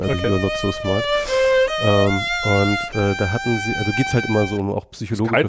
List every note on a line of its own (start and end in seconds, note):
0.03 0.84 D#5
0.84 1.26 D5
1.27 1.67 C5
1.67 2.06 D#5
2.06 2.90 F5
2.92 4.59 G5